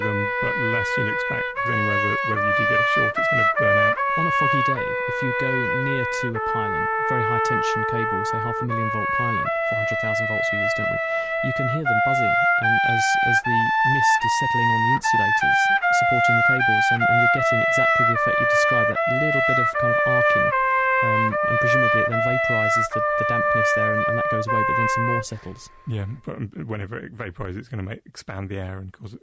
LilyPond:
\new Staff \with { instrumentName = "trumpet" } { \time 4/4 \tempo 4 = 76 b'2 cis''4 d''4 | e''8 d''8 cis''4 b'2 | a'2. cis''4 | e''2. f''4 |
g''4 a''4 ais''4 a''8 g''8 | f''4 g''8 f''8 e''4 d''4 | e''4 d''4 c''4 d''4 | e''4 d''2 c''4 | }